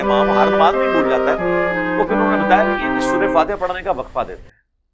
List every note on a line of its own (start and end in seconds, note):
0.00 0.69 G3
0.00 1.40 G4
0.00 0.71 B4
0.00 0.69 D5
0.70 1.37 C4
0.70 1.04 C5
0.70 1.39 D#5
1.04 1.36 A#4
1.36 2.06 F3
1.36 1.70 F4
1.36 2.05 G#4
1.36 1.73 D5
1.70 2.05 D#4
1.70 2.06 C5
2.06 2.78 G3
2.06 2.42 D4
2.06 3.45 G4
2.06 2.75 B4
2.42 2.60 D#4
2.62 2.78 F4
2.78 3.47 C3
2.78 3.47 D#4
2.78 3.49 C5